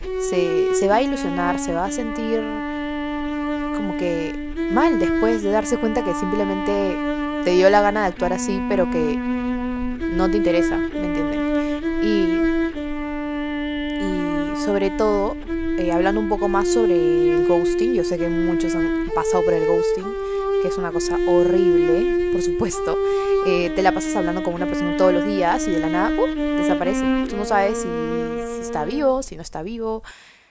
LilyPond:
\new Staff \with { instrumentName = "viola" } { \time 4/4 \tempo 4 = 66 fis'4 cis'4 d'2~ | d'4 e'4 d'2~ | d'4 b2 e'4 | d'4 e'4 d'2~ |
d'4 e'4 f'2 | e'4 a'4 g'4 f'4~ | f'4 g'4 dis'4 d'4 | dis'4 d'8 c'8 ais2 | }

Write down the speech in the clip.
se, se va a ilusionar, se va a sentir como que mal después de darse cuenta que simplemente te dio la gana de actuar así, pero que no te interesa, ¿me entienden? Y, y sobre todo eh, hablando un poco más sobre el ghosting, yo sé que muchos han pasado por el ghosting, que es una cosa horrible, por supuesto. Eh, te la pasas hablando con una persona todos los días y de la nada, desaparece. Tú no sabes si, si, está vivo, si no está vivo.